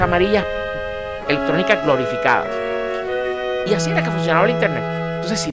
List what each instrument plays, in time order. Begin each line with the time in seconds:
0.00 double bass G#3, cello G#4, clarinet C5 D#5
1.24 double bass C#4, clarinet C#5 E5
1.83 double bass G#3, clarinet B4
2.44 double bass A#3, cello F#4, clarinet C#5
3.05 double bass B3, clarinet B4 D#5
3.66 double bass E3, cello G#4, clarinet E5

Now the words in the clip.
amarillas electrónicas glorificadas. Y así era que funcionaba el Internet. Entonces, si